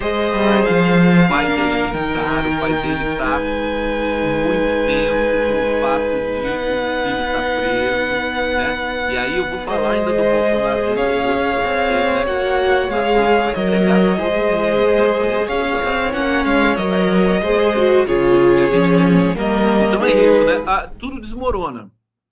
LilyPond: <<
  \new Staff \with { instrumentName = "violin" } { \time 4/4 \tempo 4 = 93 dis''4 f''2 g''4~ | g''4 gis''2.~ | gis''2 fis''2~ | fis''2. dis''4~ |
dis''4 f''2 fis''4 | f''4 dis''2. | f''4 fis''8 f''8 dis''2 | cis''2 dis''4 b'4 | }
  \new Staff \with { instrumentName = "violin" } { \time 4/4 c''2 ais'2~ | ais'4 b'2.~ | b'1~ | b'2. c''4~ |
c''4 cis''2.~ | cis''2 c''2 | cis''2. c''4 | gis'2 ais'4 gis'4 | }
  \new Staff \with { instrumentName = "viola" } { \time 4/4 gis'2 d'4 dis'4~ | dis'1~ | dis'1~ | dis'2. gis'4~ |
gis'2. fis'4 | gis'4 ais'4 gis'2~ | gis'4 cis'4 ais'4 gis'8 fis'8 | f'4 cis'4 ais4 dis'4 | }
  \new Staff \with { instrumentName = "cello" } { \time 4/4 gis8 g8 f4 ais4 dis4~ | dis4 gis2.~ | gis2 b2~ | b2. gis4~ |
gis4 cis'4 c'4 ais4 | gis4 fis4 gis2 | cis'8 c'8 ais8 gis8 fis4 gis4 | cis4 f4 g4 gis4 | }
>>